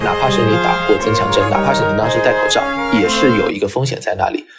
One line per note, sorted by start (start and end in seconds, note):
0.00 0.24 G#3
0.00 0.99 G#4
0.00 1.25 C5
0.00 0.49 D#5
0.24 0.49 G3
0.50 0.74 F3
0.50 0.99 F5
0.74 0.99 G#3
0.99 1.26 A#3
0.99 1.51 F4
0.99 2.00 C#5
1.27 1.52 G#3
1.27 1.39 A#4
1.39 1.51 G#4
1.51 1.77 G3
1.51 2.53 D#4
1.51 2.01 A#4
1.77 2.02 D#3
2.01 2.52 G#3
2.01 2.76 G#4
2.01 2.53 C5
2.53 3.00 C#4
2.53 3.02 C#4
2.53 3.50 F5
2.76 3.02 A#4
3.00 3.50 A3
3.00 3.50 C4
3.00 3.50 C5